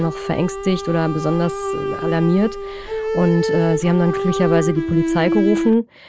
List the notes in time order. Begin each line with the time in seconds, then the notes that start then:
0.00 G4
2.87 A4
3.84 G4
4.74 E4